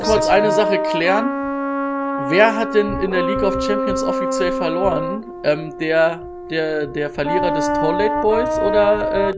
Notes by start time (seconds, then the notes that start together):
0.00 D#4
1.03 C#4
3.12 C4
5.20 F4
7.23 D4
8.29 D#4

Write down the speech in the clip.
kurz eine. Sache klären. Wer hat denn in der League of Champions offiziell verloren? Ähm, der, der, der Verlierer des Toilet Boys oder äh,